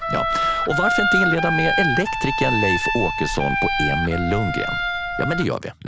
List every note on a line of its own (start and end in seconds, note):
0.00 0.68 E5
0.69 1.36 F5
1.36 2.05 G5
2.05 3.39 A5
3.39 4.07 G5
4.09 5.45 F5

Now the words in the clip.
Ja. Och varför inte inleda med elektrikern Leif Åkesson på Emil Lundgren? Ja, men det gör vi.